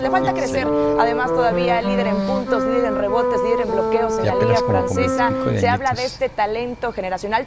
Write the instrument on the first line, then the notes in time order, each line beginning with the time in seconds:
bassoon
0.00 C3
0.59 D3
1.23 E3
1.48 F3
1.81 G3
2.45 C4
3.05 B3
3.66 A3
4.28 B3
4.93 C4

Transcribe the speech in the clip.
Le falta crecer. Además, todavía líder en puntos, líder en rebotes, líder en bloqueos en la liga francesa. Se habla de este talento generacional.